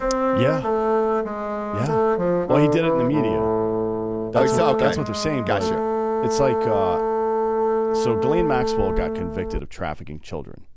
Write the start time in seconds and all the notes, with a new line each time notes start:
0.00 C4
0.62 A3
1.24 G#3
1.86 A3
2.16 F3
2.46 D3
2.80 E3
3.10 A2
4.33 A3
4.95 G#3
5.58 A3